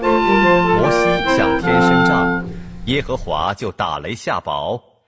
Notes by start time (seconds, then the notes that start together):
0.00 A3 F4 C5 A5
0.25 G3 A#4
0.42 F3 C5
0.63 A4
0.80 A#3 D5 G5
1.23 C4 E4 C5
1.40 A#4
1.62 F3 C4 A4 F5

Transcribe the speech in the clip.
摩西向天伸杖，耶和华就打雷下雹，